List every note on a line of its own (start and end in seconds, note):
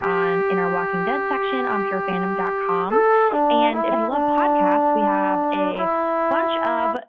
0.01 2.89 G4
2.90 3.32 A4
3.32 3.72 D4
3.72 4.11 E4
4.11 5.75 D4
5.78 6.97 E4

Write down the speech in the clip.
on in our Walking Dead section on purefandom.com. And if you love podcasts, we have a bunch of